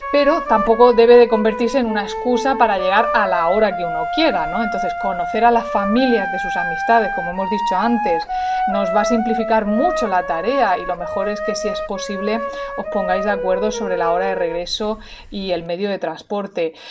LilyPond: \new Staff \with { instrumentName = "flute" } { \time 4/4 \tempo 4 = 131 cis''4 d''8 cis''8 b'2 | a'2 d''4 e''4 | f''1 | d''4 g''2. |
ais''4 gis''4 fis''4 e''4 | fis''8 e''8 dis''4 cis''2 | dis''2 cis''2 | dis''4 b'4 ais'2 | }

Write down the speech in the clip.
Pero tampoco debe de convertirse en una excusa para llegar a la hora que uno quiera, ¿no? Entonces, conocer a las familias de sus amistades, como hemos dicho antes, nos va a simplificar mucho la tarea y lo mejor es que si es posible os pongáis de acuerdo sobre la hora de regreso y el medio de transporte.